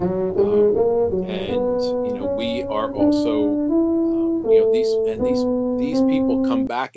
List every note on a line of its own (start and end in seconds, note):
0.00 0.34 F#3
0.36 0.73 G#3
0.75 1.10 A#3
1.10 1.47 F#3
1.48 2.20 B3
2.20 2.94 C#4
2.98 3.69 D4
3.69 4.43 E4
4.44 5.18 A3
5.19 5.92 B3
5.92 6.66 C4